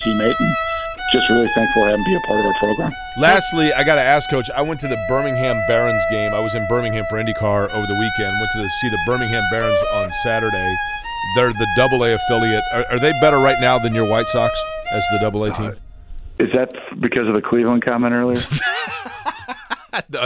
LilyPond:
\new Staff \with { instrumentName = "violin" } { \time 4/4 \tempo 4 = 125 e''2 fis''4 gis''4 | a''2 fis''2~ | fis''2 e''2~ | e''1 |
fis''2 gis''4 fis''4 | d''8 dis''8 gis''2 ais''4 | gis''4 fis''2 f''4~ | f''4 dis''2 f''4 | }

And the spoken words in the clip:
teammate and just really thankful to have him be a part of our program. Lastly, I got to ask, Coach. I went to the Birmingham Barons game. I was in Birmingham for IndyCar over the weekend. Went to the, see the Birmingham Barons on Saturday. They're the Double A affiliate. Are, are, they better right now than your White Sox as the Double A team? Uh, is that because of the Cleveland comment earlier?